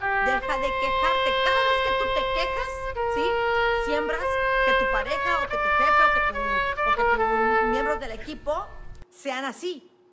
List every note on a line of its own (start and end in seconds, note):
0.00 0.41 G4
0.41 2.95 C5
2.95 4.21 A#4
4.21 5.05 C5
5.05 5.47 C#5
5.49 6.33 D5
6.33 6.75 C#5
6.76 6.97 D5
6.97 7.18 A#4
7.18 8.02 A4